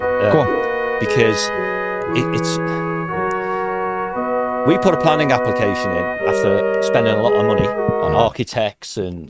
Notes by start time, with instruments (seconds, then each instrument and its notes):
0.00 tuba B3, trombone F#4, horn B4, trumpet D#5
0.53 tuba A#3
1.03 tuba G#3, trombone G#4
1.54 tuba F#3
2.06 tuba E3, trumpet C#5
3.07 trombone F#4, horn A#4
3.14 tuba F#3
4.12 tuba B3, horn B4, trumpet D#5
6.18 tuba G3, trombone A#4, horn C#5
7.20 tuba G#3, trombone G#4, horn B4
7.74 trombone F#4, horn A#4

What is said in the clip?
Uh, Go on. Because it, it's we put a planning application in after spending a lot of money on architects and